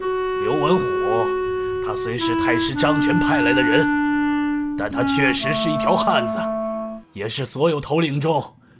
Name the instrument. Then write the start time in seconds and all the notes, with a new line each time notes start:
clarinet
0.00 F#4
2.17 E4
2.72 D4
4.89 C#4
5.38 A3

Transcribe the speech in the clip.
刘文虎，他虽是太师张权派来的人，但他确实是一条汉子，也是所有头领中